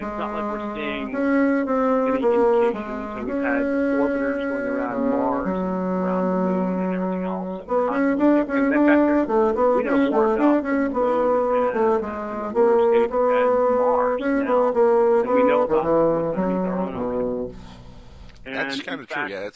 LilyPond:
\new Staff \with { instrumentName = "bassoon" } { \time 4/4 \tempo 4 = 110 gis2 cis'4 c'4 | ais4 gis4 cis'2~ | cis'4 cis4 fis2~ | fis2 b8 cis'8 d'8 cis'8 |
d'4 a8 b8 cis'8 a8 d'8 cis'8 | b4. a8 gis4 ais4 | b2 cis'8 b8 ais4 | b8. dis16 e4 fis4 b,4 | }